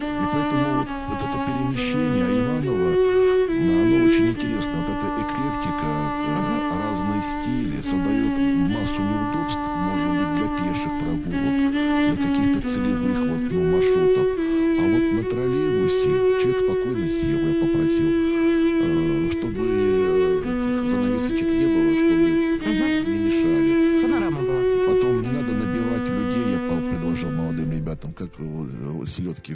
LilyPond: \new Staff \with { instrumentName = "viola" } { \time 4/4 \tempo 4 = 69 d'4 cis'4 b4 fis'4 | e'4 d'2.~ | d'4 cis'4 d'2~ | d'4 cis'8 d'8 cis'8 b4 fis'8~ |
fis'8 e'4 fis'2 e'8~ | e'2~ e'8 fis'4 b8~ | b8 e'4. dis'8 e'4. | fis'4 b2. | }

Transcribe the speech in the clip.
И поэтому вот, вот это перемещение, Иванова, оно очень интересно. Вот эта эклектика, uh-huh. э, разные стили создает массу неудобств, может быть, для пеших прогулок, для каких-то целевых вот, ну, маршрутов. А вот на троллейбусе человек спокойно сел, я попросил. Э, чтобы э, этих занавесочек не было, чтобы угу. не мешали. Панорама была. Потом не надо набивать людей, я предложил молодым ребятам, как э, селедки